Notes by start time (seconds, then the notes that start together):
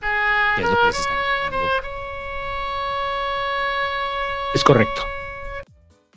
0.02 G#4
0.61 A#4
0.92 C#5
1.51 C5
1.83 C#5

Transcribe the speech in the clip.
¿Qué es lo que les están Es correcto.